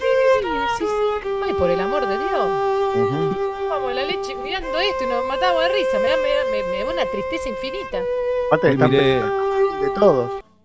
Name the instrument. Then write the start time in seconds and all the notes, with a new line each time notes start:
violin
0.00 C5
0.42 A#4
0.80 G#4
1.23 G4
4.62 C5
7.91 B4
8.75 G4